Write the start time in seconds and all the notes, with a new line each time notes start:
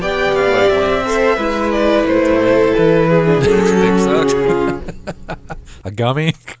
0.00 B3 G4 D5 G5
0.35 F5
0.68 C4 E5
1.05 A4 C5
1.36 G#3 E4 B4
1.71 D5
2.03 A3 C5
2.41 A4
2.74 E3 B4
3.09 G#4
3.25 D4
3.42 F#3 C#4 A4
3.76 F#4
4.11 C#3 G#4
4.46 F4